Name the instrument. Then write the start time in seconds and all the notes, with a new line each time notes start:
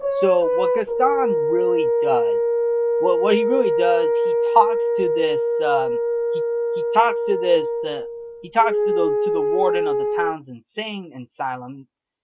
horn
0.00 C#5
0.41 B4
0.87 A#4
8.58 G#4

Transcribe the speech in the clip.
So what Gaston really does, what what he really does, he talks to this um he talks to this uh, he talks to the to the warden of the town's insane asylum